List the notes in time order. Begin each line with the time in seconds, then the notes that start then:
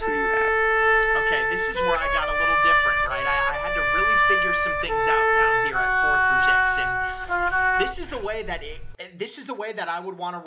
0.00 A4
1.74 B4
2.00 C#5
2.21 D5
3.10 C#5
3.52 D5
4.88 A4
5.72 F#4
7.28 F4
7.50 F#4